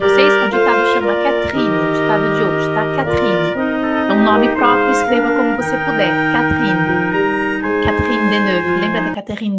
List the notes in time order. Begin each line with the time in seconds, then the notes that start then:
0.00 G3 G4 A#4 D5
0.50 A3 F4 C5 F5
1.00 A#3 A#4 D5
1.52 D#3 G4 D#5
3.03 A#3 F4 D5
3.54 C4 D#4 D#5
3.81 A4
4.08 G4
4.33 A#3
4.55 G#3 C5
4.62 F5
5.07 A#3 D4 A#4
5.58 D#3 D#4 G5
6.87 F3
7.11 G3 A#5
7.61 G#3 C5 G#5
8.64 F3 F4
8.92 D#4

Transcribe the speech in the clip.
vocês. O ditado chama Catherine, ditado de hoje, tá? Catherine. É um nome próprio, escreva como você puder. Catherine. Catherine Deneuve. Lembra da Catherine